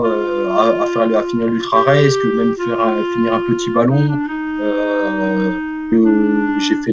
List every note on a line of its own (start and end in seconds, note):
0.02 1.72 F4
1.72 2.57 G4
2.57 3.85 F4
3.87 4.08 D#4
4.08 4.27 D4
4.27 5.98 D#4
6.02 6.87 D4